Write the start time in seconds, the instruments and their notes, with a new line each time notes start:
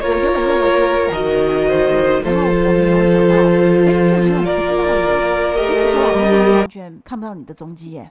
0.00 cello A#3, viola F4, violin A#4 C#5
1.10 cello D#3, viola F#4, violin D#5
1.68 violin C5
2.23 cello F3, viola F4, violin A4 C5
4.44 cello A#3, violin A#4 D5
5.55 cello A3, viola G4, violin D#5
6.14 cello G3